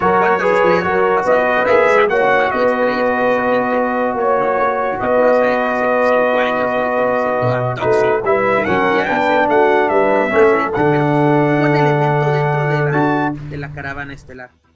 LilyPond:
<<
  \new Staff \with { instrumentName = "trumpet" } { \time 4/4 \tempo 4 = 144 cis''2. dis''4 | e''4 fis''4 dis''2~ | dis''2 cis''2 | dis''1~ |
dis''2~ dis''8. b'4 e''16~ | e''8. fis''4 g''4 fis''4 e''16~ | e''4.~ e''16 fis''2~ fis''16~ | fis''2. a''4 | }
  \new Staff \with { instrumentName = "horn" } { \time 4/4 ais'4 b'4 ais'4 b'4~ | b'4 cis''4 b'2~ | b'2 cis''2 | b'1~ |
b'2~ b'8. fis'4 b'16~ | b'8. ais'4 b'4 fis'4 b'16~ | b'8. a'2.~ a'16~ | a'1 | }
  \new Staff \with { instrumentName = "trombone" } { \time 4/4 fis'4 gis'4 fis'2 | gis'4 fis'2.~ | fis'1~ | fis'1~ |
fis'2~ fis'8. dis'4 e'16~ | e'8. cis'4 d'2~ d'16~ | d'8. cis'4 d'2~ d'16~ | d'2. fis'4 | }
  \new Staff \with { instrumentName = "tuba" } { \time 4/4 fis4. f8 fis4 b4 | ais8 gis8 ais4 b2~ | b2 ais2 | b1~ |
b4.~ b16 b,4 a4 g16~ | g8. fis4 b4 a4 g16~ | g8. a4 d2~ d16~ | d2. d'4 | }
>>